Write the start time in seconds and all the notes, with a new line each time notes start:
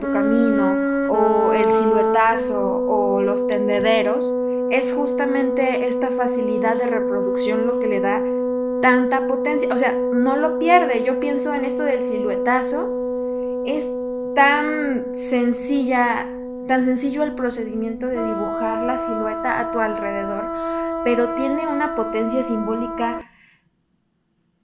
0.00 C#4
1.12 A3
2.27 B3
18.13 E4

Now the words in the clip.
tu camino o el siluetazo o los tendederos, es justamente esta facilidad de reproducción lo que le da tanta potencia, o sea, no lo pierde. Yo pienso en esto del siluetazo, es tan sencilla, tan sencillo el procedimiento de dibujar la silueta a tu alrededor, pero tiene una potencia simbólica